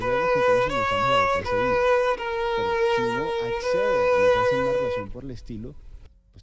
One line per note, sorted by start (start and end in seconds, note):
0.00 0.69 B4
0.69 1.42 C#5
1.44 2.17 B4
2.17 3.62 A#4
3.62 5.06 B4